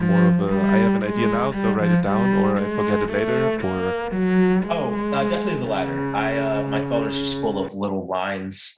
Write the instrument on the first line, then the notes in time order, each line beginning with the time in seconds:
cello
0.00 F3
0.51 G3
1.01 G#3
1.53 G3
1.79 F3
2.05 G3
2.57 G#3
3.08 A3
3.61 A#3
4.11 F#3
4.63 G#3
5.63 C#3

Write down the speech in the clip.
more of a i have an idea now so I write it down or i forget it later or? Oh uh, definitely the latter. I uh, my phone is just full of little lines.